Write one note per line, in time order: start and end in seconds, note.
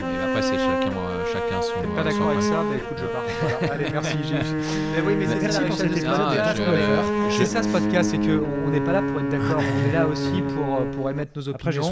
0.00 0.91 C4
0.91 1.83 A#3
1.83 2.77 G#3
2.81 3.74 A#3
3.74 6.55 D#3
6.55 7.48 G#3
7.48 8.42 G#2
8.42 11.23 C#3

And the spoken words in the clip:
Mais après, c'est chacun, euh, chacun son. T'es euh, pas d'accord avec ça Bah écoute, je Non. pars. Voilà. Allez, merci Gilles. Ben oui, mais c'est Merci ça la pour richesse de ce podcast. Golfer. je- C'est ça ce podcast, c'est qu'on on n'est pas là pour être d'accord, on est là aussi pour, euh, pour émettre nos Après, j'ai opinions.